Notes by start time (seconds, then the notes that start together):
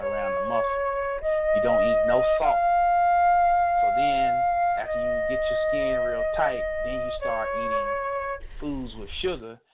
0.00 C#5
1.21 D#5
2.41 F5
4.81 D#5
7.20 C#5